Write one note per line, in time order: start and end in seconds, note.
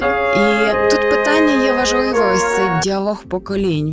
0.00 0.71 C#4
0.00 2.15 G#4
0.00 0.71 C#5
0.00 0.72 F5
0.71 2.10 G#3
0.71 2.13 C5
0.71 2.12 D#5
2.10 2.82 A#3
2.10 2.50 F4
2.10 2.84 A#4
2.10 2.84 C#5
2.51 2.84 F#4